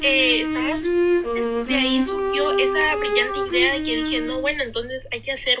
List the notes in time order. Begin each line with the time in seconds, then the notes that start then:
0.00 D#4
0.83 F4
1.24 A#3
1.66 C4
2.06 G4
2.87 G#4
3.28 G4
3.50 F4
3.70 D#4